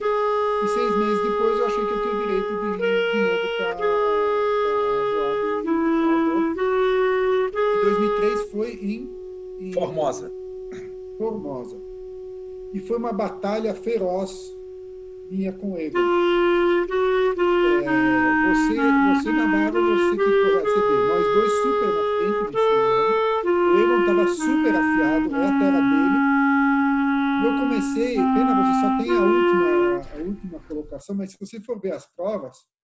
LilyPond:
\new Staff \with { instrumentName = "clarinet" } { \time 4/4 \tempo 4 = 64 gis'2. ais'4 | gis'2 e'4 fis'4 | gis'4 fis'2.~ | fis'1~ |
fis'4 f'4 fis'8 f'8 dis'4 | cis'8 dis'8 f'8 g'8 gis'2 | a'4 f'4 dis'4 cis'4~ | cis'2 c'4 f'4 | }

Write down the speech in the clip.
E seis meses depois, eu achei que eu tinha o direito de ir de novo para voar de, de planador. E 2003 foi em, em Formosa. Formosa. E foi uma batalha feroz minha com Egon. É, você, você Navarro, você ficou, você vê, nós dois super na frente nesse ano. O Egon estava super afiado, é a terra dele. E eu comecei, pena você só tem a última a última colocação, mas se você for ver as provas,